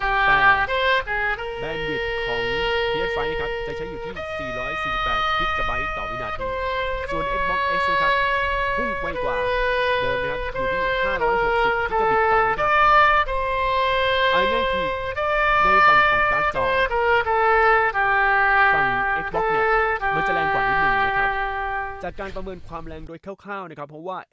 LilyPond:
\new Staff \with { instrumentName = "oboe" } { \time 4/4 \tempo 4 = 87 g'4 c''8 gis'8 ais'2~ | ais'2 dis''2~ | dis''4~ dis''16 c''4 cis''4.~ cis''16~ | cis''4~ cis''16 b'2 c''8.~ |
c''16 ais'4 a'4 d''4 c''8.~ | c''2 d''2 | c''8 ais'8 a'4 g'2 | a'4 g'2. | }